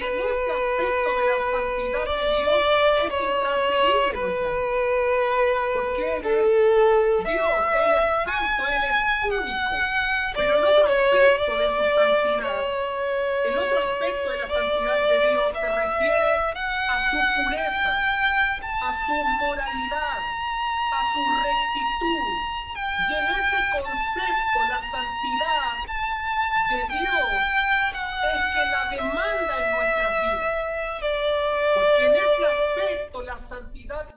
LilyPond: \new Staff \with { instrumentName = "violin" } { \time 4/4 \tempo 4 = 58 b'2 d''4 cis''4 | b'2 a'4 e''4 | gis''4 fis''4 d''8 cis''8 d''4 | cis''2 d''4 e''4 |
fis''4 g''4 a''4 ais''4~ | ais''2 g''4 a''4 | ais''4 a''4 g''4 fis''4 | e''2 d''2 | }